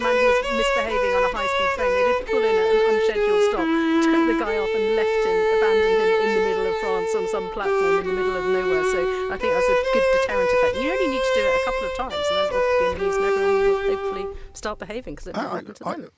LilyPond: \new Staff \with { instrumentName = "violin" } { \time 4/4 \tempo 4 = 134 b'4 cis''4 b'4 cis''4 | b'4 a'2 gis'4 | e'2 a'2~ | a'1~ |
a'4 g'4 fis'2~ | fis'4 b'4 c''4 b'4 | c''2. d''4 | b'4 g'2. | }